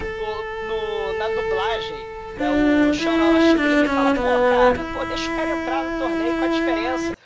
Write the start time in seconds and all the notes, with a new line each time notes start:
0.00 A4
2.38 D4
2.98 E4
3.57 D4
3.86 C#4
4.16 B3
4.75 E4